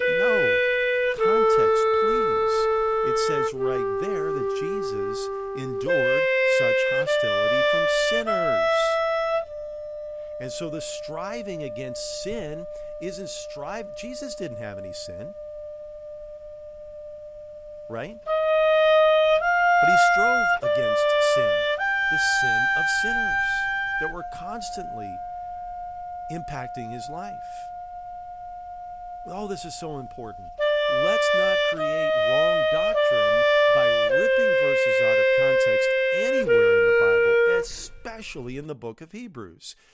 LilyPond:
\new Staff \with { instrumentName = "clarinet" } { \time 4/4 \tempo 4 = 51 b'4 a'2 g'4~ | g'4 c''4 d''4 e''4 | d''1~ | d''2.~ d''8 dis''8~ |
dis''8 f''4 d''4 g''4.~ | g''8 f''2.~ f''8~ | f''2 d''4 dis''4 | d''4 c''2 ais'4 | }